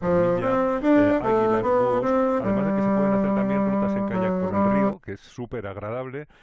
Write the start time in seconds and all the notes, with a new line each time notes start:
0.01 F3
0.40 C4
0.81 D4
1.22 A3
1.61 B3
2.01 C4
2.43 G3
4.11 F#3
4.51 G3